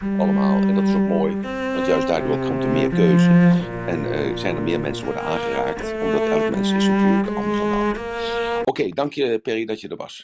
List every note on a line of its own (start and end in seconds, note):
0.01 1.43 G3
1.43 2.15 C4
2.18 2.90 C3
2.91 3.59 F3
3.59 5.04 A#2
5.04 5.76 A#3
5.81 6.52 A3
6.52 7.24 G3
7.24 7.95 G#3
7.95 8.65 A#3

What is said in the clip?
allemaal. En dat is ook mooi, want juist daardoor komt er meer keuze. En uh, zijn er meer mensen worden aangeraakt, omdat elk mens is natuurlijk anders dan de ander. Oké, okay, dank je Perry dat je er was.